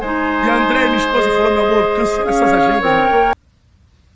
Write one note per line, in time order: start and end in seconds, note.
0.00 2.23 G#3
0.00 1.12 D#4
0.00 2.25 C5
0.00 1.12 G#5
1.12 2.80 G#4
1.12 2.24 D#5
2.23 2.79 C#4
2.23 3.33 C#5
2.23 2.80 F5
2.80 3.09 C4
2.80 3.33 A#4
2.80 3.33 G5
3.11 3.33 A#3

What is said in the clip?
E a André, minha esposa, falou, meu amor, cancela essas agendas, meu amor.